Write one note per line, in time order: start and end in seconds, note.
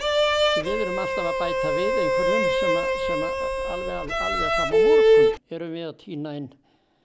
0.00 0.62 D5
0.63 4.07 C5
4.09 4.71 E5
4.71 5.34 A4